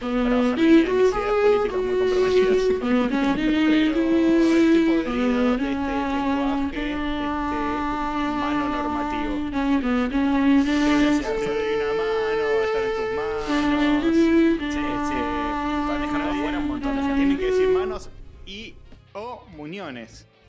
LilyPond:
\new Staff \with { instrumentName = "viola" } { \time 4/4 \tempo 4 = 107 b4 e'8 fis'8 gis'4 fis'4~ | fis'4 b8 cis'8 dis'4 e'4~ | e'4 b4 cis'2 | d'1~ |
d'4 cis'8 b8 cis'4 d'4 | a'1 | d'4 e'4 d'2~ | d'2 cis'4 fis'4 | }